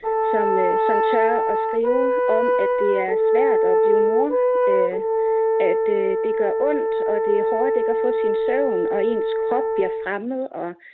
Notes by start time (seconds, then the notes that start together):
0.02 A4
1.83 B4
3.08 A4
4.29 B4
4.91 A4